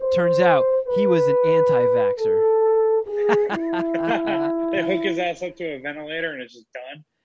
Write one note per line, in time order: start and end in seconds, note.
0.00 0.85 C5
0.85 2.17 B4
2.17 3.05 A4
3.06 3.50 G#4
3.51 5.27 E4